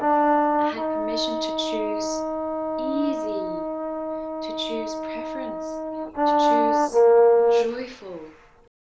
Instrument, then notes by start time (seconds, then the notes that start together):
trombone
0.00 D4
0.74 D#4
6.15 D4
6.91 A#3